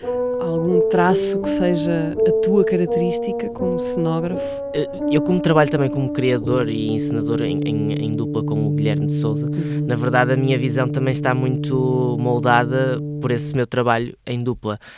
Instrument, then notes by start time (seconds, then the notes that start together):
tuba
0.02 B3
0.70 A3
1.07 G3
1.42 D4
2.15 A3
2.86 A#3
3.58 B3
4.32 C#4
4.98 D4
6.43 D3